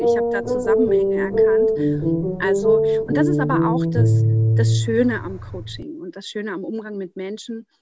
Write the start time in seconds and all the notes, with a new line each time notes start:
0.00 A#3
0.46 B3
0.64 A3
0.87 G3
1.32 A3
1.76 D3
2.02 E3
2.21 F#3
2.42 G3
2.62 A3
3.09 D3
3.50 E3
3.95 A2